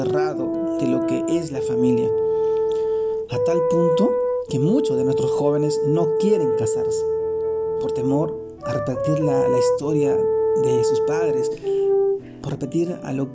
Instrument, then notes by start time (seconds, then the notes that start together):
horn
0.00 F#4
0.30 E4
1.53 A4
3.29 B4
4.47 A4
8.61 D5
8.93 C#5
9.21 B4
9.81 A4
11.62 G4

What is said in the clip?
errado de lo que es la familia a tal punto que muchos de nuestros jóvenes no quieren casarse por temor a repetir la, historia de sus padres, por repetir a lo